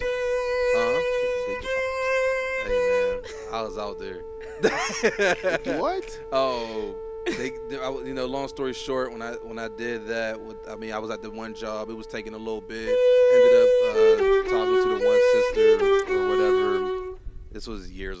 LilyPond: \new Staff \with { instrumentName = "violin" } { \time 4/4 \tempo 4 = 112 b'2. c''4~ | c''4 b'4 a'2~ | a'1~ | a'1~ |
a'1~ | a'1 | b'2 a'8 g'8 fis'4 | b'4 a'8 g'8 fis'2 | }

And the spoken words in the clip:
huh? He had the good jobs. Hey man, I was out there. What? Oh, they, they I, you know, long story short, when I when I did that, with I mean, I was at the one job. It was taking a little bit. Ended up uh, talking to the one sister or whatever. This was years